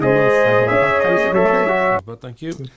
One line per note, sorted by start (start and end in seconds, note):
0.00 0.67 G#3
0.00 1.33 G#4
0.00 0.69 C5
0.00 0.67 D#5
0.67 1.32 C#4
0.67 1.99 C#5
0.67 1.00 E5
1.00 1.33 D#5
1.32 1.99 F#3
1.32 1.67 A4
1.32 1.99 E5
1.67 1.99 F#4